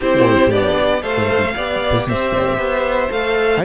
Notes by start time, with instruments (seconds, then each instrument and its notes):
0.00 cello C4, viola E4, violin G4 C5
0.50 cello B3, viola D4, violin D5
1.01 cello A3, viola A4, violin C5 F5
1.55 cello B3, viola G4, violin D5
2.07 cello C4, violin C5 E5
2.57 cello B3
3.10 cello A3, viola A4, violin F5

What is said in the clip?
4 a day for every business day. How